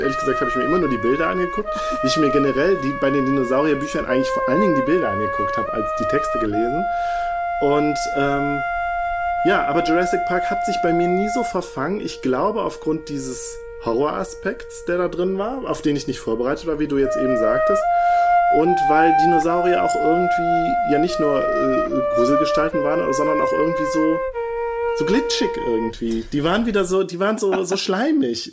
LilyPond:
\new Staff \with { instrumentName = "flute" } { \time 4/4 \tempo 4 = 74 dis''4 cis''4 dis''4 cis''4~ | cis''4 c''4 cis''4 dis''4 | f''1~ | f''2~ f''16 ais'4.~ ais'16~ |
ais'1~ | ais'4 dis''4 f''4 g''4 | f''2 dis''4 d''4 | c''2 ais'2 | }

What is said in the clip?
Ehrlich gesagt habe ich mir immer nur die Bilder angeguckt, wie ich mir generell die bei den Dinosaurierbüchern eigentlich vor allen Dingen die Bilder angeguckt habe, als die Texte gelesen. Und ähm, ja, aber Jurassic Park hat sich bei mir nie so verfangen. Ich glaube, aufgrund dieses Horroraspekts, der da drin war, auf den ich nicht vorbereitet war, wie du jetzt eben sagtest. Und weil Dinosaurier auch irgendwie ja nicht nur äh, Gruselgestalten waren, sondern auch irgendwie so so glitschig irgendwie. Die waren wieder so, die waren so so schleimig.